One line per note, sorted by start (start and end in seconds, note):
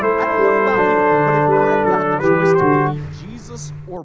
0.00 0.37 A3
0.00 0.73 E4
0.00 2.19 A4
0.00 1.49 C5
0.37 0.74 G3
0.75 1.10 F#3
0.75 2.22 D4
1.10 1.46 D3
1.46 1.83 G3
1.46 1.84 B4
1.84 2.21 F#3
1.84 2.19 A4
2.19 2.58 E3
2.19 2.92 G4
2.19 2.58 G4
2.19 2.54 B4
2.54 2.95 F#4
2.54 2.91 C5
2.60 2.97 D3